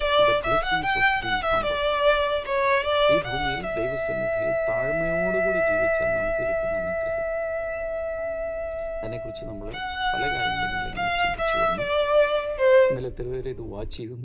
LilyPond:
\new Staff \with { instrumentName = "violin" } { \time 4/4 \tempo 4 = 148 d''4 e''8 fis''8 g''4 fis''8 e''8 | d''2 cis''4 d''4 | fis''4 e''2.~ | e''1~ |
e''1~ | e''1 | fis''2. f''4 | e''4 d''2 c''4 | }